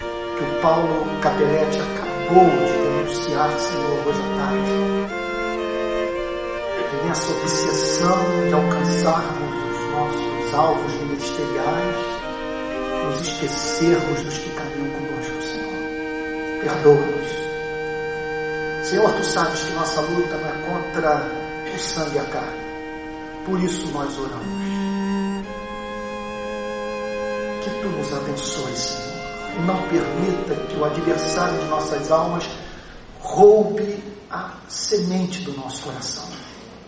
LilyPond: <<
  \new Staff \with { instrumentName = "violin" } { \time 4/4 \tempo 4 = 59 d''4 dis''4 f''8. dis''16 d''4 | dis''4 f''8 dis''8 d''4 c''4~ | c''4 ais'2 d''4 | dis''4 f''4 g''2~ |
g''1~ | g''1 | ais''4 gis''2. | f''2 dis''2 | }
  \new Staff \with { instrumentName = "violin" } { \time 4/4 ais'2 c''4 ais'4~ | ais'4 c''4. ais'4. | a'4 f'2 ais'4~ | ais'8 g'8 ais'2.~ |
ais'1~ | ais'1~ | ais'4 c''2.~ | c''4 ais'8 gis'8 g'2 | }
  \new Staff \with { instrumentName = "viola" } { \time 4/4 f'4 g'4 f'2 | g'4 f'4. g'16 gis'16 g'4 | f'8 dis'8 d'2 f'4 | dis'4 d'4 dis'2~ |
dis'1~ | dis'1~ | dis'1~ | dis'4 d'4 ais2 | }
  \new Staff \with { instrumentName = "cello" } { \time 4/4 ais4 g4 a4 ais4 | g4 a4 ais4 dis4 | f4 ais,2 ais4 | c'4 ais4 dis'2~ |
dis'4 dis2.~ | dis2 dis'2 | g4 gis2.~ | gis4 ais4 dis2 | }
>>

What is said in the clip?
que o Paulo Capelletti acabou de denunciar, Senhor, hoje à tarde e nessa obsessão de alcançarmos os nossos alvos ministeriais, nos esquecermos dos que caminham conosco, Senhor. Perdoa-nos. Senhor, tu sabes que nossa luta não é contra o sangue e a carne. Por isso nós oramos. Que tu nos abençoe, Senhor, e não permita que o adversário de nossas almas roube a semente do nosso coração